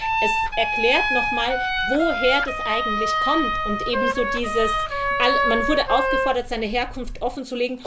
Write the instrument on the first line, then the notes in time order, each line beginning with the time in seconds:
oboe
0.00 A5
0.52 G#5
1.49 F#5
1.98 F5
2.47 D#5
3.92 C5
4.14 C#5
4.43 D#5
4.89 C#5
5.86 C5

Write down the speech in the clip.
Es erklärt nochmal, woher das eigentlich kommt. Und eben so dieses, man wurde aufgefordert, seine Herkunft offenzulegen.